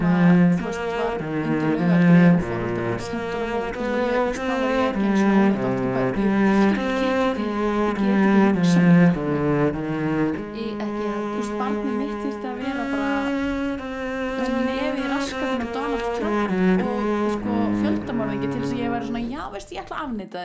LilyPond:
\new Staff \with { instrumentName = "cello" } { \time 4/4 \tempo 4 = 100 f4 ais4 dis4 f4 | ais,4 ais4~ ais16 b4 c'8.~ | c'16 g4 c4 g4 c'8.~ | c'16 gis4 g4 f4 d8.~ |
d16 dis4 gis2~ gis8.~ | gis4 cis'2 c'4~ | c'4 cis'8 c'8 ais4 gis8 fis8 | gis4 gis,4 cis2 | }